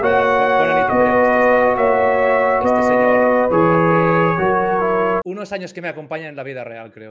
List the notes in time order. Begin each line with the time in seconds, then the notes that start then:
0.00 A#3 F#4 C#5 F#5
0.88 B3 B4 D#5
1.76 A#3 C#5 E5
2.61 B3 B4 D#5
3.50 E3 G#4 C#5
4.37 F#3 F#4 A#4
4.80 E4